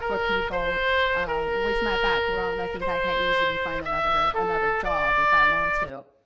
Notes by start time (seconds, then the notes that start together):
0.00 A#4
0.51 C5
1.27 A#4
2.80 C5
3.84 E5
4.34 A4
4.84 D5